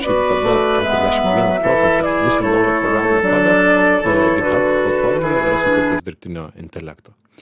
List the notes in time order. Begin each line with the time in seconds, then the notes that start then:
0.00 B3 F#4 B4 D5
0.42 A3
0.82 G#3 B3 E5
1.23 F#3
1.59 E3 E4 A4
2.01 G#4 D5
2.41 A3 A4 C#5
2.83 G#3
3.02 A3
3.21 F#3 D4 D5
4.03 E3 E4 C#5
4.38 D3 F#4 B4
5.21 E3 E4 G#4
5.63 D4